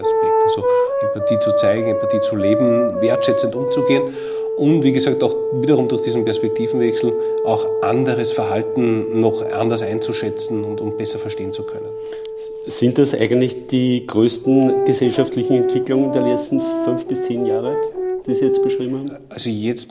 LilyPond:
\new Staff \with { instrumentName = "horn" } { \time 4/4 \tempo 4 = 102 a'4 b'8 cis''8 d''4 cis''4 | d''4 cis''4 b'4 a'4~ | a'1~ | a'1~ |
a'1~ | a'1~ | a'8 g'4 fis'16 e'16 fis'4 d'4 | e'4 fis'8 g'8 a'8 fis'8 g'4 | }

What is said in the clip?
Aspekt. Also Empathie zu zeigen, Empathie zu leben, wertschätzend umzugehen und wie gesagt auch wiederum durch diesen Perspektivenwechsel auch anderes Verhalten noch anders einzuschätzen und, und besser verstehen zu können. Sind das eigentlich die größten gesellschaftlichen Entwicklungen der letzten fünf bis zehn Jahre? die Sie jetzt beschrieben haben? Also jetzt